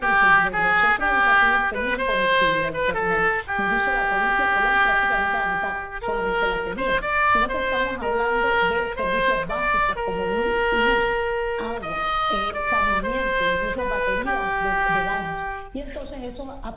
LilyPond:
\new Staff \with { instrumentName = "oboe" } { \time 4/4 \tempo 4 = 122 g'4 gis'4 g'4. b'8 | c''4. b'8 a'4 g'4~ | g'1~ | g'16 ais'4. c''8 d''4 c''8.~ |
c''16 ais'2 c''4 d''8.~ | d''16 ais'2.~ ais'8. | dis''4. d''4 c''4. | b'4 g'2. | }